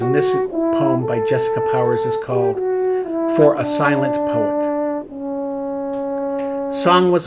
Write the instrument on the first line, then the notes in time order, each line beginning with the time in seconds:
horn
0.00 F#4
0.52 E4
1.00 A4
2.30 G4
2.54 F#4
3.04 E4
3.54 D4
5.08 C#4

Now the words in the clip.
and this poem by jessica powers is called for a silent poet. Song was